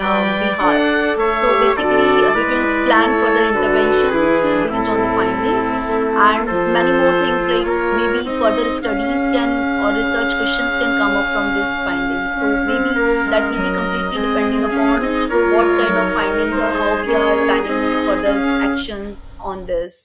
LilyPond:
<<
  \new Staff \with { instrumentName = "oboe" } { \time 4/4 \tempo 4 = 102 g''4 fis''4 e''4 d''4~ | d''4 cis''4 b'2 | a'2. c''4~ | c''4 cis''4 dis''4 f''4~ |
f''1~ | f''2. dis''4~ | dis''4 f''8 dis''8 cis''2 | c''4 cis''4 dis''4 f''4 | }
  \new Staff \with { instrumentName = "trumpet" } { \time 4/4 d''2 cis''4 a'4 | b'4 a'2 gis'4 | e'2. a'4~ | a'4 ais'4 gis'2~ |
gis'1~ | gis'2 ais'2 | gis'2 ais'2~ | ais'8 gis'2.~ gis'8 | }
  \new Staff \with { instrumentName = "viola" } { \time 4/4 b'4 a'4. g'8 fis'4 | e'2 fis'4 e'8 d'8 | c'2. f'4~ | f'2 dis'4 cis'4~ |
cis'1~ | cis'1 | c'4 cis'8 dis'8 f'4 dis'4~ | dis'4 cis'4 dis'4 cis'4 | }
  \new Staff \with { instrumentName = "bassoon" } { \time 4/4 g4 d'4 a4 d4 | gis4 a4 d4 e4 | a,2 a4 f4~ | f4 ais4 c'4 cis'4~ |
cis'4 cis2.~ | cis4 cis'8 c'8 ais8 gis8 fis4 | gis4 cis'8 c'8 ais8 gis8 fis8 dis8 | gis4 ais4 c'4 cis'4 | }
>>